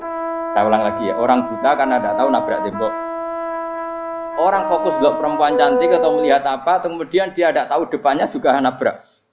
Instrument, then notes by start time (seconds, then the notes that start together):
trombone
0.00 E4
1.82 D#4
2.71 E4
4.55 D#4
5.47 B3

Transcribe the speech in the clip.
Saya ulang lagi ya, orang buta karena tidak tahu nabrak tembok. Orang fokus untuk perempuan cantik atau melihat apa, kemudian dia tidak tahu depannya juga nabrak.